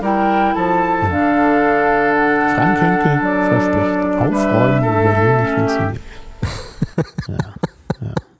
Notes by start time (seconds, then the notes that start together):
0.00 G3 E4 A#4 G5
0.54 F3 A4 A5
1.08 D3 D4 F5
2.14 F#5
3.21 F#3 D5
4.30 G3 B4 E5
4.81 A3 A4
5.37 C#4
5.66 G4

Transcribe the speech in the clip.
ja Frank Henkel verspricht aufräumen, wo Berlin nicht funktioniert. ja.